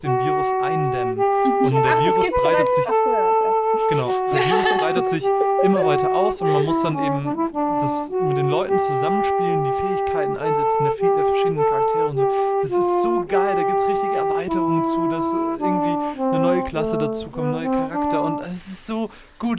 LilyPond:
\new Staff \with { instrumentName = "saxophone" } { \time 4/4 \tempo 4 = 104 fis'2 g'4 a'4 | b'4 a'2 fis'4~ | fis'4 g'4 fis'4 g'8 e'8 | cis'8 d'16 e'16 d'4 fis'4 g'4~ |
g'2 a'4 g'4 | a'4 g'4 f'4 g'4~ | g'4 e'2 d'4 | c'4 a4 b8 c'8 d'4 | }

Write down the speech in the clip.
den Virus eindämmen. Und der Ach, Virus breitet sich Ach so, ja, als App. Genau, der Virus breitet sich immer weiter aus und man muss dann eben das mit den Leuten zusammenspielen, die Fähigkeiten einsetzen der, der verschiedenen Charaktere und so, das ist so geil. Da gibt's richtige Erweiterungen zu, dass irgendwie eine neue Klasse dazukommt, neue Charakter und es ist so gut.